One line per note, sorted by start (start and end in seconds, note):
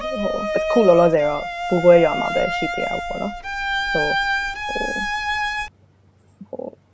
0.00 1.13 D#5
1.18 3.43 F5
3.43 4.55 G5
4.55 5.68 G#5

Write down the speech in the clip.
ဟိုတစ်ခုလောလောဆယ်တော့ပူပွဲရွာမှာပဲရှိသေးတာပေါ့နော်ဆိုဟိုဟို